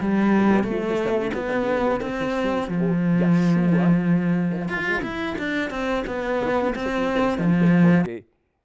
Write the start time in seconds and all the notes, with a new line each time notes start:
0.00 G3
0.63 A3
1.33 B3
2.00 C4
2.68 F3
4.68 F4
5.02 E4
5.38 D4
5.70 C4
6.06 B3
6.75 C4
7.37 F3